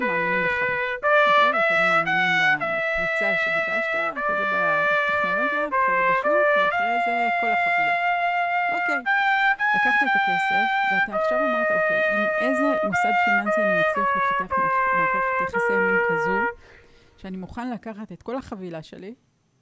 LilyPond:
\new Staff \with { instrumentName = "trumpet" } { \time 4/4 \tempo 4 = 116 b'2 d''4 e''4 | fis''4 e''2. | d''2. c''4 | d''4 f''2.~ |
f''4. g''4 gis''4 g''8~ | g''4. dis''2~ dis''8~ | dis''4 f''4 dis''4 cis''4 | c''2 ais'2 | }